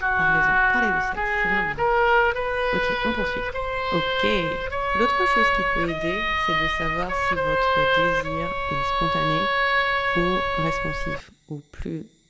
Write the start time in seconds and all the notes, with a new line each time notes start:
0.00 F#4
1.15 G#4
1.78 A#4
2.34 B4
3.53 C5
4.70 C#5
5.87 D#5
7.08 C#5
7.35 C5
8.24 C#5